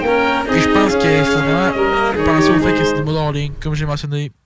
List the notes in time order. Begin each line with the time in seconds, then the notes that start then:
0.00 A#3 C#4 A#4 G5
0.45 C4 D#4 G#4 D#5
0.87 C#4 F5
1.71 G3 A#4 D#5
1.92 A#3
2.14 D#3 D#4 G#4 C#5
2.37 G4
2.58 G#3 G#4 C5